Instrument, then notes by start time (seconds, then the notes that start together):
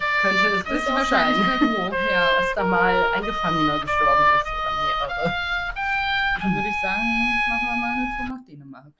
oboe
0.00 D5
0.65 D#5
1.91 C5
2.58 A#4
3.21 D#5
3.86 D5
4.44 D#5
5.08 F5
5.75 G5
6.40 G#5